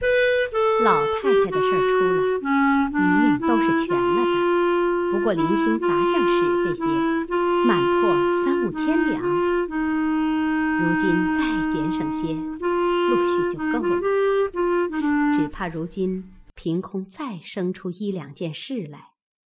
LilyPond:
\new Staff \with { instrumentName = "clarinet" } { \time 4/4 \tempo 4 = 124 b'4 a'4. g'8 fis'4~ | fis'4 cis'4 d'4 e'4 | f'2. e'4 | f'2 e'4 f'4~ |
f'2 dis'4 f'4 | dis'1~ | dis'2 f'2 | dis'8 f'8 g'4 f'8. dis'16 d'4 | }